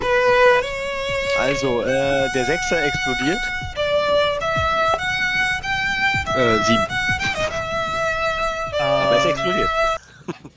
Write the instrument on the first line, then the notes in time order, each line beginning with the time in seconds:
violin
0.02 B4
0.61 C#5
1.87 F#5
3.76 D5
4.41 E5
4.98 F#5
5.62 G5
6.26 E5
6.89 F#5
7.19 G5
7.34 D#5
7.50 E5
8.72 D5
9.37 E5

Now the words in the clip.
Not bad. Also, äh, der Sechser explodiert. Äh, sieben. Aber es Ähm, explodiert.